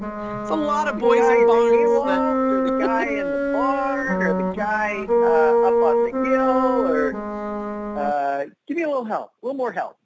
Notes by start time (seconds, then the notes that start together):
0.00 G#3
1.00 A#3
2.01 C4
3.02 C#4
4.07 F#3
4.54 G#3
5.07 A#3
6.11 C4
7.11 G#3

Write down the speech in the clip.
it's a lot of the boys guy in in barns. the that- hayloft, or the guy in the barn, or the guy uh, up on the hill, or uh, give me a little help, a little more help.